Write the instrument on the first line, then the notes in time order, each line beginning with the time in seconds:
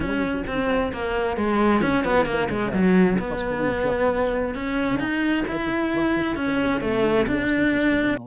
cello
0.00 C#4
0.46 C4
0.92 A#3
1.36 G#3
1.81 C#4
2.04 B3
2.25 A#3
2.49 G#3
2.72 F#3
3.18 B3
4.55 C#4
4.99 D#4
5.47 E4
6.35 C#4
6.81 A3
7.26 D4